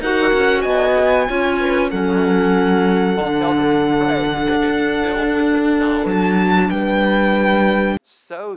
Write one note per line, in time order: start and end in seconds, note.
0.00 0.32 D#4
0.00 1.27 F#4
0.00 0.62 A#4
0.00 0.61 F#5
0.33 0.64 C#4
0.61 1.28 B3
0.61 1.25 D#5
0.61 1.89 G#5
1.27 1.91 C#4
1.27 1.90 F4
1.27 1.59 C#5
1.59 1.90 B4
1.90 3.19 F#3
1.90 3.18 C#4
1.90 6.68 A4
1.90 6.05 F#5
3.19 4.47 D3
3.19 7.97 D4
4.49 6.05 D4
6.05 6.69 F#3
6.05 6.69 A5
6.69 7.97 G3
6.69 7.97 B4
6.69 7.97 G5